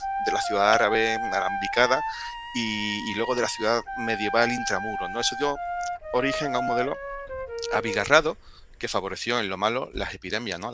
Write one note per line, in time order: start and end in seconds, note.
0.00 0.43 G5
0.43 0.86 F5
0.86 1.71 G5
1.71 2.12 A5
2.12 3.84 A#5
3.85 5.54 G5
5.54 5.97 F5
6.01 6.42 D#5
6.42 6.84 F5
6.84 7.27 C#5
7.28 7.47 C5
7.47 8.11 A#4